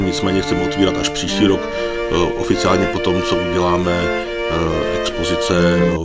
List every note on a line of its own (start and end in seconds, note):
0.00 1.27 D3
0.00 1.74 D4
0.00 1.30 A4
0.00 1.28 F5
1.27 1.49 G3
1.27 2.50 A#4
1.27 2.47 D5
1.51 1.73 A3
1.73 2.50 A#3
1.73 5.75 F4
2.50 2.93 A3
2.50 2.94 C5
2.50 2.95 F5
2.94 3.79 A#3
2.94 3.82 A#4
2.94 3.58 D5
3.58 3.80 D#5
3.79 4.22 A3
3.79 4.25 C5
3.79 4.25 F5
4.22 4.65 A#3
4.22 4.67 A#4
4.22 4.69 D5
4.67 5.10 A3
4.67 5.11 C5
4.67 5.13 D#5
5.11 5.52 A#3
5.11 5.54 A#4
5.11 5.55 D5
5.52 5.95 F3
5.52 5.96 A4
5.52 5.96 C5
5.75 5.96 C4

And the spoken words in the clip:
nicméně chceme otvírat až příští rok oficiálně po tom, co uděláme expozice, jo,